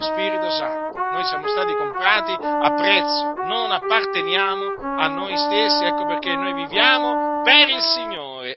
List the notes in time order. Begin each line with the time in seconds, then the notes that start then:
0.00 D#4
0.96 F#4
1.43 G#4
1.93 F#4
2.15 E4
2.41 D4
3.36 F#4
3.82 G4
4.80 C#4
5.30 D4
6.22 C#4
6.74 D4
7.70 E4